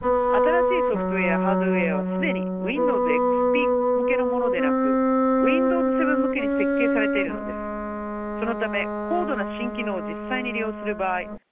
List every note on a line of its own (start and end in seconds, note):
0.01 0.92 B3
0.93 2.74 F#3
2.74 4.55 B3
4.55 6.36 C4
6.36 7.27 C#4
7.27 11.36 G#3